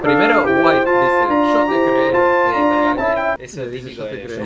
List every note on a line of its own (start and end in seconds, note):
0.00 0.45 D4
0.00 0.42 A4
0.00 0.42 D5
0.00 0.46 F5
0.42 0.86 E4
0.42 0.84 G4
0.42 1.29 C5
0.42 0.85 G5
0.85 1.67 F4
0.85 1.27 F4
0.85 1.27 A5
1.27 1.69 D4
1.27 1.70 D5
1.27 2.13 A#5
1.67 2.11 E4
1.67 2.09 G4
1.67 2.52 C5
2.12 2.54 F4
2.12 2.96 F4
2.12 2.52 A5
2.52 2.96 D4
2.52 2.94 D5
2.52 2.94 A#5
2.97 3.36 C#4
2.97 3.36 E4
2.97 3.36 E5
2.97 3.15 A5
3.15 3.36 G5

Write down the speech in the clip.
Primero White dice, yo te creé. Sí, pero eh, eso es típico "Yo te de creo".